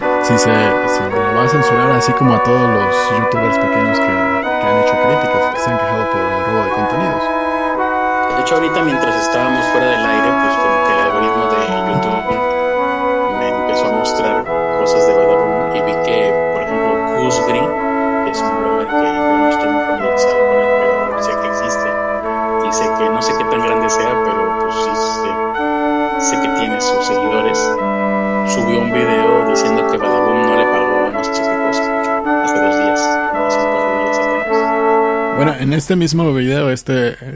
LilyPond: <<
  \new Staff \with { instrumentName = "trumpet" } { \time 4/4 \tempo 4 = 54 b'4 cis''4 d''4 e''4 | fis''4 gis''2 fis''4 | gis''2 fis''2~ | fis''4 e''2.~ |
e''4 fis''4 e''4 d''4 | cis''2. fis''4~ | fis''4 e''2 d''4 | e''4 fis''4 e''2 | }
  \new Staff \with { instrumentName = "saxophone" } { \time 4/4 fis'4 cis''4. b'4 ais'8 | b'1~ | b'4 cis''4. a'8 b'4~ | b'8 a'8 gis'2 a'4~ |
a'2 b'2 | a'1 | b'2 a'8 g'8 fis'4 | a'2 b'4 a'4 | }
  \new Staff \with { instrumentName = "trombone" } { \time 4/4 d'4 fis'2 e'4 | dis'4 e'4 fis'16 e'8. fis'4 | e'2.~ e'8 cis'8 | dis'4 b2 cis'8 d'8 |
e'8 cis'8 d'4 b4 e'4~ | e'2. d'4~ | d'2 cis'4 d'4 | e'4 d'2 cis'4 | }
  \new Staff \with { instrumentName = "bassoon" } { \time 4/4 b4 ais4 b4 cis'4 | b4 e'4 dis'2 | e'8 dis'8 cis'8 b8 a8 fis8 b4 | b,4 e2 a8 b8 |
cis'8 a8 d'4 gis2 | a2. d'8 cis'8 | b8 a8 g4 a4 b4 | cis'4 d'4 gis4 a4 | }
>>